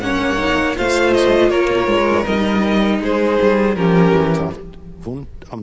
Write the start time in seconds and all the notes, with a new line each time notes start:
0.00 A#3 C#4 C#5 F#5
0.37 D#4
0.75 A3 F4 C5 F5
1.13 D#5
1.49 A#3 A#4 C#5
1.87 G#3
2.24 G3 D#4 D#5
3.00 G#3 G#4 C5
3.41 G3
3.75 F3 C#4 G4 A#4
4.12 E3